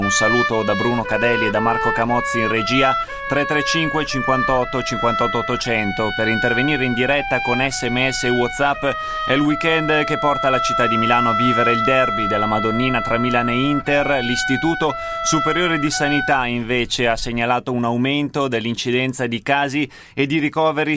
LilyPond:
\new Staff \with { instrumentName = "oboe" } { \time 4/4 \tempo 4 = 117 d''4 cis''4 b'4 a'4 | cis''4 e''4 cis''2 | d''4 e''2 fis''4~ | fis''2 g''4 fis''4~ |
fis''4 dis''4. e''4.~ | e''1~ | e''2. fis''4~ | fis''4 e''2 fis''4 | }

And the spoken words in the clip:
Un saluto da Bruno Cadelli e da Marco Camozzi in regia 335 58 58 800 per intervenire in diretta con sms e whatsapp. È il weekend che porta la città di Milano a vivere il derby della Madonnina tra Milano e Inter. L'Istituto Superiore di Sanità invece ha segnalato un aumento dell'incidenza di casi e di ricoveri